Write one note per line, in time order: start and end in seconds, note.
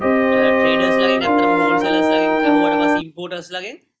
0.00 1.22 C4
0.00 1.21 G4
0.00 1.20 C5
0.00 1.20 D#5
1.20 1.84 D4
1.20 1.83 F4
1.20 3.00 A#4
1.20 1.80 F5
1.80 2.42 D#4
1.80 2.43 D#4
1.80 3.00 G5
2.42 3.01 D4